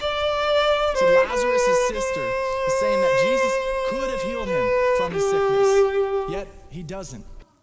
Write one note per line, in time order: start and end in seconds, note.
0.00 0.94 D5
0.94 1.26 C5
1.28 1.92 B4
1.93 4.46 C5
4.46 5.10 B4
5.12 6.40 G4